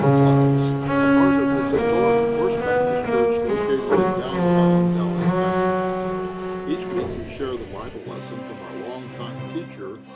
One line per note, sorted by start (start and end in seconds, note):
0.00 0.87 C#3
0.87 1.74 C#4
1.77 2.60 A#3
2.60 3.04 B3
3.04 3.47 A#3
3.47 3.91 G#3
3.95 4.36 F#3
4.36 5.23 F3
5.24 6.98 F#3